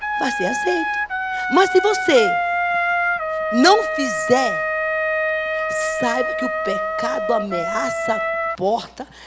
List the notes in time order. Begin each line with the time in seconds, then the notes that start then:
0.00 G#5
1.09 F#5
2.15 F5
3.19 D#5
7.50 E5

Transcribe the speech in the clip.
vai ser aceito. Mas se você não fizer, saiba que o pecado ameaça a porta